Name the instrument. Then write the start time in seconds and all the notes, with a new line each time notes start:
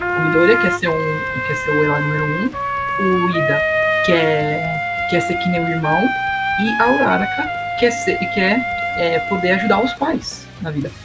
trumpet
0.00 F4
0.85 C5
2.52 C#5
3.32 D#5
4.15 F5
5.83 G5
6.64 G#5
7.09 F#5
7.47 F5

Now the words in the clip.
O Midoriya quer ser um. quer ser o herói número um. O Ida quer, quer ser que nem o irmão. E a Uraraka quer ser quer é, poder ajudar os pais na vida.